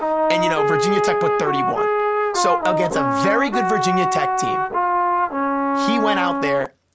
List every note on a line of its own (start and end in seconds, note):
0.00 0.56 D#4
0.56 1.45 G#4
1.45 1.74 F#4
1.75 2.34 G#4
2.34 2.61 F4
2.61 2.91 D#4
2.93 3.52 C#4
3.52 4.70 F#4
4.73 5.30 F4
5.30 6.64 C#4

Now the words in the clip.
And you know, Virginia Tech put 31. So against a very good Virginia Tech team, he went out there